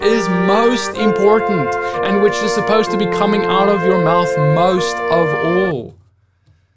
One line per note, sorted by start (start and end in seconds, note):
0.00 0.96 G3
0.00 0.94 G4
0.00 0.93 A#4
0.00 0.95 D5
0.93 1.92 A3
0.93 5.71 F4
0.93 2.36 C5
0.93 1.92 F5
1.92 2.86 A#3
1.92 2.86 D5
2.38 2.86 A#4
2.86 3.78 F3
2.86 3.80 A4
2.86 4.76 C5
3.78 4.73 A3
3.78 4.75 C5
4.74 5.69 A#3
4.74 5.71 A#4
4.74 5.71 D5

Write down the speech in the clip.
is most important and which is supposed to be coming out of your mouth most of all?